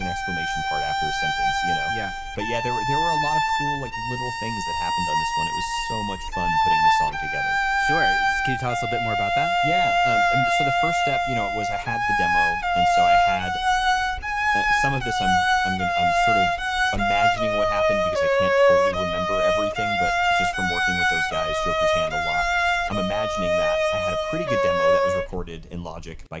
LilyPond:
\new Staff \with { instrumentName = "violin" } { \time 4/4 \tempo 4 = 76 g''2. a''4~ | a''4 ais''2. | a''4 g''2 f''4~ | f''2. gis''4 |
f''4 fis''4 gis''4 fis''4 | f''4 fis''8 f''8 dis''4 cis''4 | dis''4 f''4 fis''4 dis''4 | f''4 dis''2 cis''4 | }